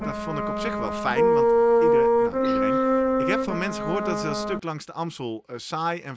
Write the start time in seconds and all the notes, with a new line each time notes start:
0.00 G#3
1.14 A#3
2.31 C4
3.47 G#3